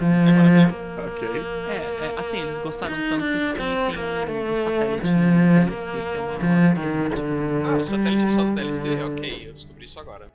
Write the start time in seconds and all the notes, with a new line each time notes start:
0.00 F3
0.69 A#3
2.88 D#4
3.19 D4
3.58 C4
3.94 A#3
4.27 A3
5.02 F3
5.68 A#3
6.41 F3
6.75 D#3
7.15 D3
7.87 G3
8.57 D3